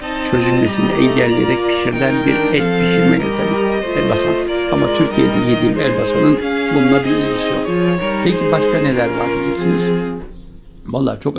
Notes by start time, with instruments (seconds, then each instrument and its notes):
0.00 cello C4, viola D#4, violin D#5 A5
0.33 viola F4
0.65 cello G3, viola G4, violin A#5
0.96 cello A3
1.26 cello A#3, viola F4, violin D5
1.91 cello D#3, viola D#4, violin A#4 G5
2.25 viola D4
2.54 cello F3, viola C4, violin A4 F5
3.16 cello G3, viola G4, violin A#4 D#5
3.80 cello A3, viola F4, violin C5
4.46 cello A#3, violin A#4 D5
4.80 cello G#3
5.09 cello G3, viola D#4, violin D#5
5.43 cello D#3
5.74 cello G#3, violin G#4 C5
6.39 cello C#4, viola C#4, violin F5
7.03 cello C4, viola D#4, violin D#5
7.64 cello F3, viola F4, violin C#5
7.97 cello G3, viola D#4, violin A#4
8.27 cello G#3, violin G#4 C5
8.92 cello A#3, viola C#4, violin F4 A#4
9.56 cello F3, viola C4, violin G#4